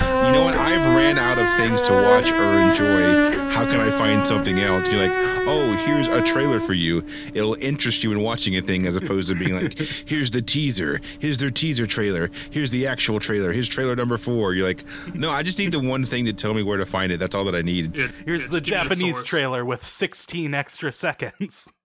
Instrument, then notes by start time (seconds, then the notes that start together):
cello
0.00 C4
0.57 E4
1.12 F4
1.68 B3
2.22 E4
2.76 D4
3.35 C#4
4.46 F#4
5.57 E4
6.66 D4